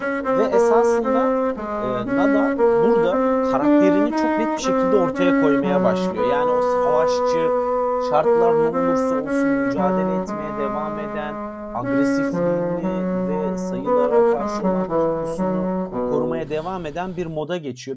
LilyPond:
\new Staff \with { instrumentName = "bassoon" } { \time 4/4 \tempo 4 = 117 cis'8 c'8 ais4 c'4 gis4 | cis'4 ais4 c'4 d'4 | dis'4 c'4 cis'4 fis4 | b1 |
ais4 c'4 cis'4 fis4 | gis2. cis'4 | f4 fis2 b8 ais8 | gis8 fis8 e4 fis4 b,4 | }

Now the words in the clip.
Ve esasında e, Nadal burada karakterini çok net bir şekilde ortaya koymaya başlıyor. Yani o savaşçı, şartlar ne olursa olsun mücadele etmeye devam eden, agresifliğini ve sayılara karşı olan tutkusunu korumaya devam eden bir moda geçiyor.